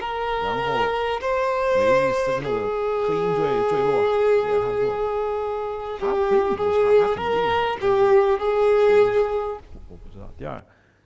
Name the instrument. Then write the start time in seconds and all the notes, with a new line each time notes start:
violin
0.00 A#4
1.21 C5
2.43 G#4
5.99 G4
6.57 G#4
7.17 A#4
7.81 G4
8.38 G#4